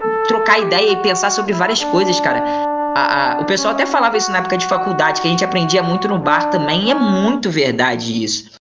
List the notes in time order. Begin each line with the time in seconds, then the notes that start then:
0.00 A4
0.59 G4
0.88 F#4
1.48 E4
1.78 D4
3.55 C#4
4.13 F#4
6.22 D4
6.82 C#4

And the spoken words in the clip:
trocar ideia e pensar sobre várias coisas, cara. A, a, o pessoal até falava isso na época de faculdade, que a gente aprendia muito no bar também, e é muito verdade isso.